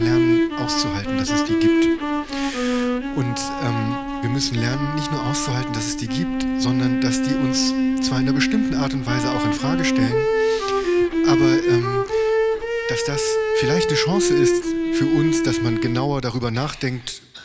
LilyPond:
\new Staff \with { instrumentName = "viola" } { \time 4/4 \tempo 4 = 119 e'4 d'4 c'8 d'8 e'4 | d'8 cis'8 b4 cis'2~ | cis'4 d'2. | c'1~ |
c'2 d'4 c'4 | a'4 g'8 f'8 e'4 f'8 g'8 | a'4 ais'4 a'2 | f'4 e'2. | }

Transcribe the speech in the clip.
lernen, auszuhalten, dass es die gibt. Und ähm, wir müssen lernen, nicht nur auszuhalten, dass es die gibt, sondern dass die uns zwar in einer bestimmten Art und Weise auch in Frage stellen, aber ähm, dass das vielleicht eine Chance ist für uns, dass man genauer darüber nachdenkt,